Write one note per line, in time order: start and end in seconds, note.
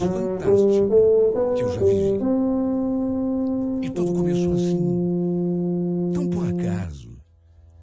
0.00 0.42 F#3
0.45 0.89 G3
0.89 1.33 A3
1.34 1.78 B3
1.79 2.19 G3
2.19 3.95 C4
3.95 6.82 F3